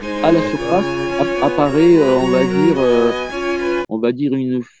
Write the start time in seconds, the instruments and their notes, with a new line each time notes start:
0.00 cello G#3, viola D#4, violin C5 G#5
0.56 cello C#3, viola F4, violin C#5
1.10 cello C#4
1.36 cello B3
1.64 cello A#3, viola F#4, violin A#5
1.90 cello G#3, violin B4
2.20 cello F#3, violin C#5
2.48 violin A#4
2.74 cello B3, violin D#5 G#5
3.30 cello C#4, viola F4, violin C#5
3.59 violin B4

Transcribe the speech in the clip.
à la surface apparaît, euh, on va dire, euh, on va dire une